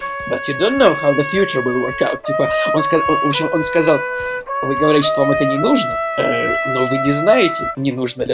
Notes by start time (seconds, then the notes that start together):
0.00 C#5
2.24 D#5
2.77 C#5
3.33 B4
4.46 C#5
5.01 D#5
5.56 E5